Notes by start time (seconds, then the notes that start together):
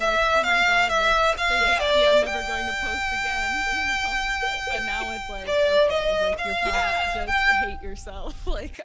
0.00 E5
0.43 F5
0.89 E5
1.37 F5
1.79 D5
2.26 G5
5.46 D5
5.89 D#5
6.38 F5
7.26 G5